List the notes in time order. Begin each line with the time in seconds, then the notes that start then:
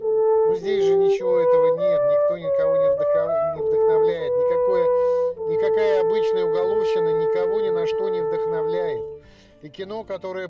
0.00 A4
0.62 G4
1.19 B4
1.77 D5
2.40 C#5
2.97 D5
3.26 E5
3.56 A4
4.17 B4
5.36 A4